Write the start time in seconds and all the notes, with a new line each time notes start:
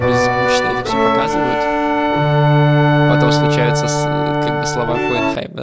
0.00 B2 B3 F#4 D5
0.43 B3
0.84 A3 C#4 A4 E5
1.27 D4 F#5
2.15 D3
4.83 E4
4.94 D4 F#4 A5
5.14 C#4 E4